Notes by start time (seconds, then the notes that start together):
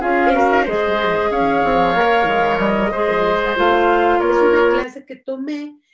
0.00 C#4 F4 G#4 F5
0.33 F#4 A#4
0.65 G#3 G#4 C5 D#5
1.31 C#4 C#5 F5
1.64 C4
1.94 A#3 A#4
2.27 G#3
2.58 G3 D#5
2.91 G#3 G#4 C5
3.55 A3 F4 F5
4.19 A#3 A#4 C#5